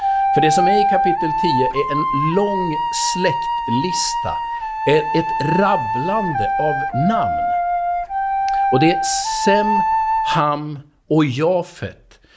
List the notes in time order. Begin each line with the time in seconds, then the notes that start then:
0.00 G5
1.15 A5
1.73 C6
2.31 A#5
4.59 A5
6.33 G5
6.91 F5
8.07 G5
9.23 A5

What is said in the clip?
För det som är i kapitel 10 är en lång släktlista, ett rabblande av namn. Och det är Sem, Ham och Jafet